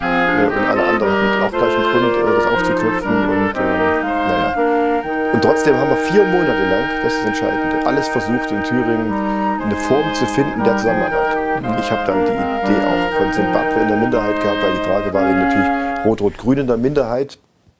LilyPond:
<<
  \new Staff \with { instrumentName = "flute" } { \time 4/4 \tempo 4 = 119 f''4 dis''2 c''4 | d''4 c''4 ais'4 dis''4 | f''2 g''2~ | g''1~ |
g''2 ais''4 gis''4~ | gis''4 g''2 f''4~ | f''2 g''2 | dis''2 f''2 | }
  \new Staff \with { instrumentName = "oboe" } { \time 4/4 gis'4 g'8 a'8 ais'4 c''4~ | c''8 ais'4 a'8 ais'8 a'8 g'4 | c''4 ais'2.~ | ais'1~ |
ais'2. c''4~ | c''4 ais'8 gis'8 ais'8 g'8 c''4 | ais'1 | c''2 gis'2 | }
  \new Staff \with { instrumentName = "clarinet" } { \time 4/4 c'8 d'8 dis'8 f'8 g'4 f'4~ | f'4 dis'4 d'4 dis'4~ | dis'4 d'4 dis'2~ | dis'1~ |
dis'1~ | dis'1 | d'8 c'8 d'4 dis'2~ | dis'2 cis'2 | }
  \new Staff \with { instrumentName = "bassoon" } { \time 4/4 f4 c'4 g4 a4 | ais4 f4 g4 c'8 ais8 | gis4 ais4 dis2~ | dis2. dis'4~ |
dis'2 g4 gis4~ | gis4 g8 f8 dis4 gis4 | ais8 gis8 g8 f8 dis8 f8 dis4 | gis2 cis'2 | }
>>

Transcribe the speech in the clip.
Äh, und alle anderen hatten auch gleich einen Grund, äh, das aufzuknüpfen. Und ähm, naja. Und trotzdem haben wir vier Monate lang, das ist das Entscheidende, alles versucht in Thüringen eine Form zu finden der Zusammenarbeit. Mhm. Ich habe dann die Idee auch von Simbabwe in der Minderheit gehabt, weil die Frage war, wenn natürlich Rot-Rot-Grün in der Minderheit